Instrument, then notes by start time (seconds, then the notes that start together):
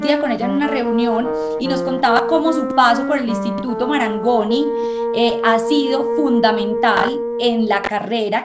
bassoon
0.00 D4
0.40 G3
0.61 A3
0.82 A#3
1.21 D#3
1.63 F3
2.04 A#3
2.43 C4
2.84 C#4
3.26 G3
3.66 A3
4.46 A#3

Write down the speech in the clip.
día con ella en una reunión y nos contaba cómo su paso por el Instituto Marangoni eh, ha sido fundamental en la carrera